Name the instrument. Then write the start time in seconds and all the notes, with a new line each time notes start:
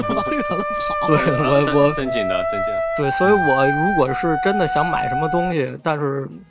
flute
0.01 D5
2.04 E5
3.02 G5
4.05 F#5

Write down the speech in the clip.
往远了跑。对我我正经的正经，对，所以我如果是真的想买什么东西，但是